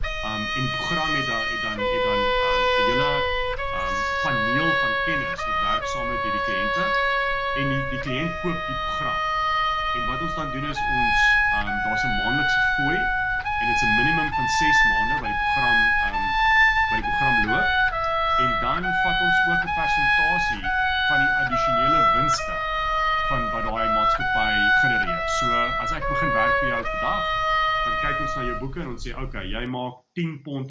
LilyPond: \new Staff \with { instrumentName = "oboe" } { \time 4/4 \tempo 4 = 67 dis''2 b'2 | cis''2 dis''8 cis''4.~ | cis''4 dis''2. | gis''4 fis''2 gis''4 |
a''4 gis''4 a''4 gis''8 fis''8 | e''4 fis''4 gis''4 fis''4 | e''4 dis''4. e''8 fis''4 | e''4 cis''4 dis''2 | }